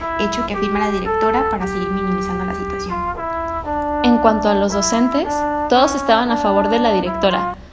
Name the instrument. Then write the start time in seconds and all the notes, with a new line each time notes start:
trombone
0.00 E4
0.54 G4
1.05 A4
1.60 G4
2.89 F4
3.16 E4
3.64 D4
4.71 E4
5.24 D4
5.72 C#4
6.28 D4
7.05 E4
7.29 F4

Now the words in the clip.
hecho que afirma la directora para seguir minimizando la situación. En cuanto a los docentes, todos estaban a favor de la directora,